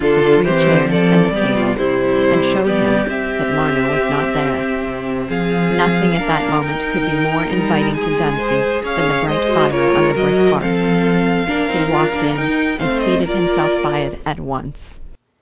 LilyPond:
<<
  \new Staff \with { instrumentName = "violin" } { \time 4/4 \tempo 4 = 136 a'4 c''4 d''2 | c''2 d''4 e''4~ | e''1 | f''2. g''4~ |
g''4 ais''4 gis''2 | f''4 dis''4 cis''4 dis''4 | f''1 | g''4 f''8 dis''8 d''2 | }
  \new Staff \with { instrumentName = "violin" } { \time 4/4 f'4 g'4 a'4 g'8 f'8 | e'2 g'2~ | g'1 | gis'2 ais'2~ |
ais'2 gis'4 c''4 | cis''4 c''4 ais'2 | a'2 ais'2~ | ais'4 c''4 ais'2 | }
  \new Staff \with { instrumentName = "viola" } { \time 4/4 d'4 c'2 b4 | g2 b4 c'4~ | c'1~ | c'2 d'4 dis'4~ |
dis'2. gis'4~ | gis'4. fis'8 f'4 fis'4 | c'2 d'8 dis'8 f'8 d'8 | dis'4 c'4 f'2 | }
  \new Staff \with { instrumentName = "cello" } { \time 4/4 d4 e4 f4 g4 | c2 g4 c'4~ | c'2. c4 | f2 ais4 dis'4~ |
dis'4 g4 gis2 | cis'4 gis4 ais8 gis8 fis4 | f2 ais8 c'8 d'8 ais8 | dis'4 a4 ais2 | }
>>